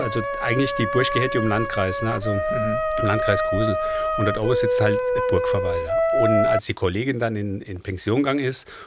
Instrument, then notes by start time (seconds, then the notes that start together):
flute
0.00 C#5
2.21 D#5
4.42 B4
5.87 E5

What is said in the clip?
Also eigentlich die Burg gehört ja um Landkreis, ne? also mhm. im Landkreis Kusel. Und dort oben sitzt halt der Burgverwalter. Und als die Kollegin dann in, in Pension gegangen ist